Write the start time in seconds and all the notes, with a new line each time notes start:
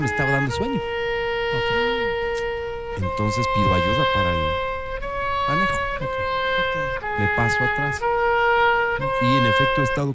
0.00 G#4
0.49 A#4
3.01 C5
5.00 C#5
6.00 C5
7.01 G#4
8.00 A#4
9.00 C5